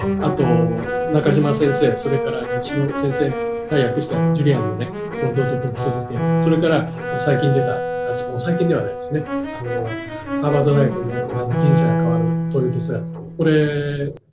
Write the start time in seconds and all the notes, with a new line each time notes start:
0.00 G3
0.22 F#3
0.41 E3
0.84 B3
1.22 G3
1.41 A3
1.63 B3
2.03 A#3
2.45 B3
2.68 D4
2.90 C#4
3.09 B3
3.28 A#3
3.69 B3
4.11 E3
4.51 F#3
4.92 G#3
5.13 A#3
5.34 B3
5.76 B2
6.16 E3
6.99 B3
9.26 C#4
9.44 D#4
9.65 B3
9.87 E4
10.08 D#4
10.25 C#4
10.46 B3
10.70 A3
10.88 F#3
11.09 B3
11.32 B2
11.51 E3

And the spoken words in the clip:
あと中島先生、それから篠先生が訳したジュリアンのね、この道徳基礎づけ、それから最近出た、あもう最近ではないですね、あのハーバード大学のあの人生が変わる東洋哲学。これ、